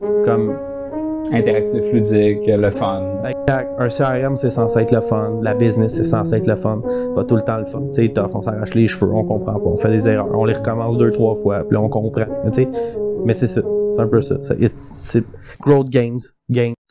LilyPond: \new Staff \with { instrumentName = "tuba" } { \time 4/4 \tempo 4 = 132 gis4 cis'4 dis'4 gis4~ | gis2 cis'2~ | cis'2 ais2 | b4 e4 fis4 b4 |
cis'4 cis4 fis2 | f8 fis8 gis8 ais8 c'8 gis8 cis'4 | gis2 cis4 cis'8 c'8 | ais8 gis8 fis4 gis4 cis4 | }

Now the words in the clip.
comme Interactif, ludique, le fun. Exact. Un CRM, c'est censé être le fun. La business, c'est censé être le fun. Pas tout le temps le fun. C'est tough, on s'arrache les cheveux, on comprend pas, on fait des erreurs, on les recommence deux, trois fois, puis là, on comprend. Mais mais c'est ça. C'est un peu ça. C'est growth games, games,